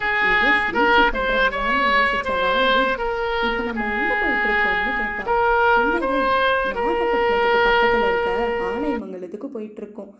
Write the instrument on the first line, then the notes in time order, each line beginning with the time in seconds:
oboe
0.00 G#4
0.73 A#4
1.14 C5
1.51 C#5
2.24 C5
2.98 A#4
3.75 G#4
5.26 A#4
6.00 C5
6.75 A#4